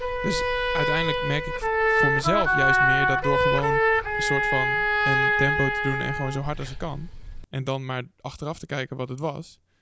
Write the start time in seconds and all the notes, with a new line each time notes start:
0.00 B4
1.61 A4
2.24 E4
2.44 F#4
3.22 B4
3.61 A4
4.04 G#4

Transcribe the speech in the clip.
Dus uiteindelijk merk ik voor mezelf juist meer dat door gewoon een soort van een tempo te doen en gewoon zo hard als ik kan. En dan maar achteraf te kijken wat het was.